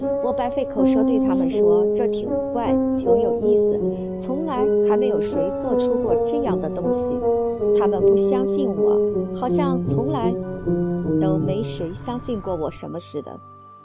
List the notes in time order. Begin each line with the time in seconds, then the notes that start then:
0.00 C#4
0.76 C4
1.51 G#3
2.26 C#4
2.65 C4
3.05 A#3
3.40 G#3
3.80 F#3
4.54 G#3
5.32 C#4
5.69 B3
6.07 A#3
6.46 F#3
6.83 B3
7.21 A#3
7.59 G#3
7.99 G3
8.75 G#3
9.12 F#3
9.47 F3
9.87 C#3
10.22 F#3
10.65 F3
11.04 D#3
11.40 C#3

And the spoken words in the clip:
我白费口舌对他们说：“这挺怪，挺有意思，从来还没有谁做出过这样的东西。”他们不相信我，好像从来都没谁相信过我什么似的。